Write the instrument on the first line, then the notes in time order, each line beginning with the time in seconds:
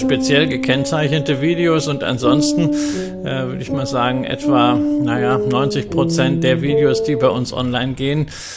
tuba
0.00 C4
0.71 C#4
2.23 D4
2.92 F#3
3.68 C#4
4.40 D4
5.14 G#3
5.90 E3
6.67 A3